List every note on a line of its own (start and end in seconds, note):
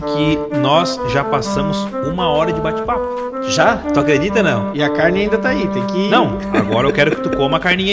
0.00 0.47 D3
0.49 0.72 D4
0.72 0.95 C4
0.96 1.19 B3
1.20 1.43 A3
1.43 1.90 G3
1.90 2.14 C4
2.17 2.39 B3
2.39 2.87 A3
2.87 3.31 B3
3.31 3.79 C4
3.83 4.27 D4
4.27 4.74 G3
4.76 5.24 D3
5.24 7.13 G3
7.13 7.61 C4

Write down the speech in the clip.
que nós já passamos uma hora de bate-papo. Já? Tu acredita não? E a carne ainda tá aí, tem que. Não, agora eu quero que tu coma a carninha